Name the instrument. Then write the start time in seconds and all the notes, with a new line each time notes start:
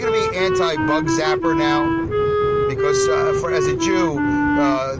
clarinet
0.00 A4
0.35 F#4
0.72 D#4
1.04 E4
1.21 F#4
1.39 E4
2.07 G#4
2.75 G4
3.43 F#4
3.76 E4
4.12 D4